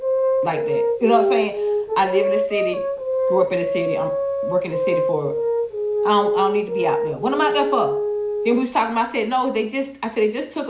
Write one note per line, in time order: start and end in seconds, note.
0.00 0.49 C5
0.51 1.00 A#4
1.00 1.49 G4
1.49 1.86 G#4
1.88 2.00 A4
2.00 2.49 C#5
2.49 2.72 D#5
2.72 2.97 C#5
2.97 3.46 C5
3.47 4.70 C#5
4.70 5.19 C5
5.21 5.70 A#4
5.70 6.67 G#4
6.67 7.16 A#4
7.18 8.66 G#4